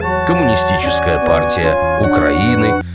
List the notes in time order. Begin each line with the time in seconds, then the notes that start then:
0.00 F#3 F#4 C#5 A5
0.81 C#4 D5 G#5
1.21 B3
1.60 C#4 F4 C#5
2.02 D4 F#4 F#5
2.45 B4